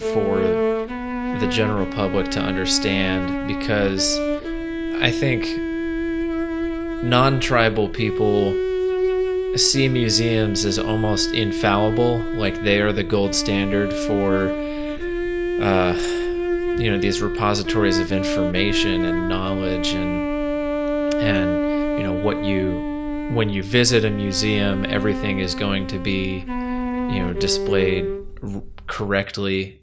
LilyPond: \new Staff \with { instrumentName = "viola" } { \time 4/4 \tempo 4 = 68 a4 b4 cis'2~ | cis'8 d'8 e'2.~ | e'4 fis'2 e'4~ | e'2. d'4~ |
d'4 f'2. | e'8 d'8 e'4 d'2~ | d'2. c'4~ | c'2 b4 g4 | }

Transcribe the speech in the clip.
for the general public to understand because I think non-tribal people see museums as almost infallible like they are the gold standard for uh you know these repositories of information and knowledge and and you know what you when you visit a museum everything is going to be you know displayed correctly